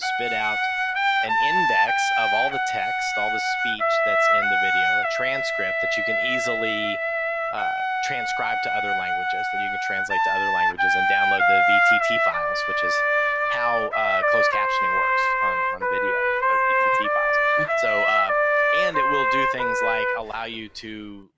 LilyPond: \new Staff \with { instrumentName = "trumpet" } { \time 4/4 \tempo 4 = 95 fis''4. g''8 a''4 g''4 | fis''2 e''4 fis''4 | e''1 | fis''1 |
a''4 g''4 f''4 e''8 d''8~ | d''2 e''8 d''8 c''4~ | c''4 b'4 c''4 d''4 | e''4 d''4 c''4 b'4 | }